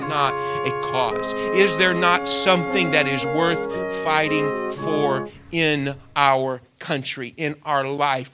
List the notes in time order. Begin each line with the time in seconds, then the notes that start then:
0.00 C#3 F4 G#4 C#5
1.08 G#3 C4 D#5
2.10 C#4 F5
2.67 C4
3.19 A#3 A#4
3.45 G#3
3.70 F#3 D#5
4.23 G#3 C4 G#4
4.50 F#4
4.75 C#3 G#3 F4 C#5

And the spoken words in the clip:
not a cause? Is there not something that is worth fighting for in our country, in our life,